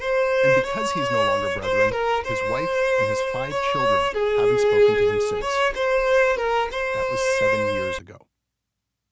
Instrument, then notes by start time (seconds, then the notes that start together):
violin
0.00 C5
0.64 C#5
1.62 C5
1.91 A#4
2.24 C5
3.50 C#5
4.13 G#4
5.41 C#5
5.75 C5
6.37 A#4
6.71 C5